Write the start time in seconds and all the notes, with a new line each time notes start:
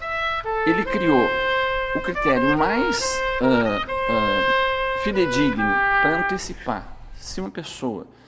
0.00 E5
0.44 A4
0.85 C5
2.14 D5
2.34 C5
2.57 A#4
3.00 C5
3.42 A#4
3.64 D#5
3.87 C5
5.13 B4
5.57 G4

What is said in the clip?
ele criou o critério mais uh, uh, fidedigno para antecipar se uma pessoa